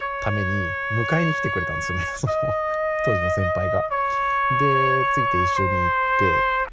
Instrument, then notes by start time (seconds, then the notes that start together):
trumpet
0.00 C#5
2.26 D#5
3.90 C#5
5.55 C5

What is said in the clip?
ために迎えに来てくれたんですよね。その当時の先輩が。でついて一緒に行って